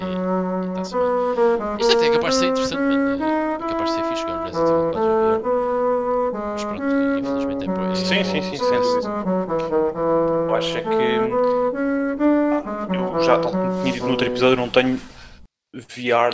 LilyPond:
\new Staff \with { instrumentName = "bassoon" } { \time 4/4 \tempo 4 = 133 fis2 b4 ais8 gis8 | ais4 c'4 cis'4 dis'4 | e'2 e4 a4 | b2 gis4 cis'4 |
cis4 fis2 b4 | gis8 fis8 e8 dis8 e2 | a4 b4 cis'4 d'4 | gis8 fis8 e4 fis4 b,4 | }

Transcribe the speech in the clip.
é, e está-se bem. Isto até é capaz de ser interessante, man. É capaz de ser fixe jogar Resident Evil 4 em VR. Mas pronto, infelizmente é, para- é Sim, sim, sim, sem dúvida. Eu acho é que eu já, tal como tinha dito no outro episódio, não tenho VR,